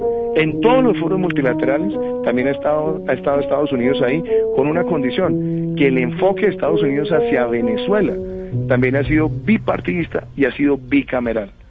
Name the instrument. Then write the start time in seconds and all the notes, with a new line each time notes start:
tuba
0.00 A#3
0.49 D#3
1.45 D#4
1.92 B3
2.39 C#4
2.83 F#3
3.34 C#4
3.82 B3
4.27 A3
4.72 B3
5.24 E3
6.16 F#3
6.65 G#3
7.11 A#3
7.59 B3
8.05 F#3
8.51 B2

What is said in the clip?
En todos los foros multilaterales también ha estado, ha estado Estados Unidos ahí con una condición, que el enfoque de Estados Unidos hacia Venezuela también ha sido bipartidista y ha sido bicameral,